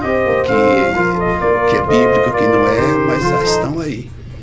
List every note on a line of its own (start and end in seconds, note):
0.00 0.25 C4
0.00 0.47 G4
0.00 0.94 C5
0.00 0.46 D#5
0.25 0.48 A#3
0.47 0.70 A3
0.47 0.93 C4
0.47 1.16 F5
0.70 0.93 G3
0.93 1.39 F3
0.93 2.76 F4
0.93 1.14 A#4
1.14 1.37 A4
1.14 1.40 D#5
1.38 1.86 A#3
1.38 1.84 A#4
1.38 1.86 D5
1.85 2.30 A3
1.85 2.30 C5
1.85 2.33 D#5
2.30 2.76 A#3
2.30 3.22 A#4
2.30 2.76 D5
2.76 3.19 D#3
2.76 3.21 G4
2.76 3.66 C5
3.19 3.65 F3
3.19 3.44 F4
3.19 3.66 A4
3.45 3.66 D#4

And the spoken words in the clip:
o que, o que é bíblico, o que não é, mas estão aí.